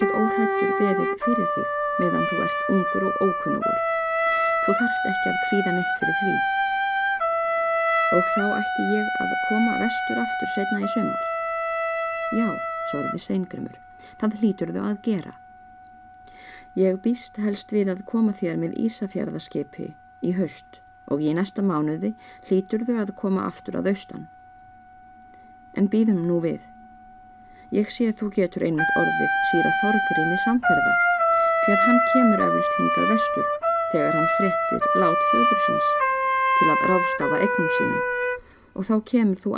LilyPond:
\new Staff \with { instrumentName = "trumpet" } { \time 4/4 \tempo 4 = 50 g'4 d''2 e''4 | fis''4 g''4 e''4 fis''4~ | fis''4 e''2 fis''4~ | fis''1~ |
fis''1~ | fis''1 | g''4. f''8 e''4 d''4 | e''4 d''4 c''4 b'4 | }